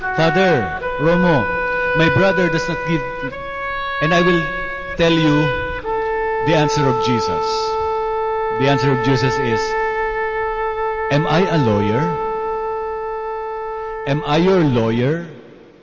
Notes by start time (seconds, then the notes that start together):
0.00 F#4
0.80 B4
3.30 C#5
4.98 B4
5.83 A4